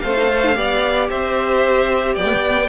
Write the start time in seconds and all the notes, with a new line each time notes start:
0.00 A3 A4 C5 F5
0.55 B3 G4 D5
1.09 C4 C5 E5
2.14 B3 D5 G5